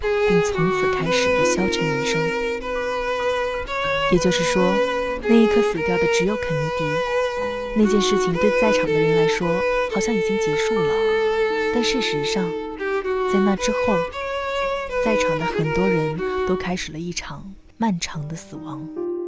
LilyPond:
\new Staff \with { instrumentName = "violin" } { \time 4/4 \tempo 4 = 115 gis'4 fis'4 b'4 ais'4~ | ais'4 b'2 cis''4 | b'2 gis'4 ais'4 | b'2. fis'4 |
b'4 a'4 b'4 a'4~ | a'1~ | a'8 g'8 fis'4 b'4 cis''4~ | cis''8 b'4 ais'16 gis'16 ais'4 fis'4 | }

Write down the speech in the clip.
并从此开始了消沉人生。也就是说，那一刻死掉的只有肯尼迪。那件事情对在场的人来说好像已经结束了，但事实上，在那之后，在场的很多人都开始了一场漫长的死亡。